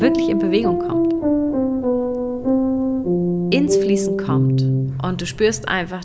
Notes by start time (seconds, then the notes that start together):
0.00 E4
0.63 F4
0.89 E4
1.21 D4
1.52 C4
1.81 B3
2.44 C4
3.04 F3
3.66 G3
4.27 C3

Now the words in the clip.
wirklich in Bewegung kommt. Ins Fließen kommt und du spürst einfach,